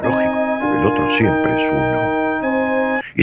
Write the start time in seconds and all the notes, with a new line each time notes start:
0.00 C4 D#4 D#5 G#5
0.59 D4 F4 A#4
1.21 D#4 G5
2.41 C4 C5 G#5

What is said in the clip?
lógico, porque el otro siempre es uno. Y